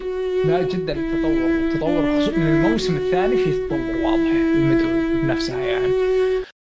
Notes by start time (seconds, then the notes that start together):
0.00 F#4
0.95 E4
1.85 D4
2.31 E4
2.78 F#4
3.69 E4
5.50 F#4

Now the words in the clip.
لا جدا تطور. تطور خصوصا الموسم الثاني فيه تطور واضح المدو بنفسها يعني.